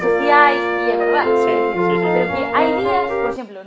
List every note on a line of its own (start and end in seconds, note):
0.00 1.21 A#3
0.00 1.22 A#3
0.00 1.76 F4
0.00 0.94 D5
0.99 1.20 D#5
1.20 1.73 A3
1.20 1.75 C4
1.20 3.35 F5
1.73 2.27 F3
1.73 2.02 F4
1.73 2.28 A4
2.02 2.27 D#4
2.27 2.54 A#3
2.27 2.54 C#4
2.27 2.82 A#4
2.54 2.81 C4
2.54 2.83 D#4
2.82 3.36 C#4
2.82 3.09 F4
2.82 3.08 G#4
3.08 3.36 G4
3.08 3.35 A#4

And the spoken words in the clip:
sociais e é verdad, sí, é dicir, sí, sí, pero sí. que hai días, por exemplo,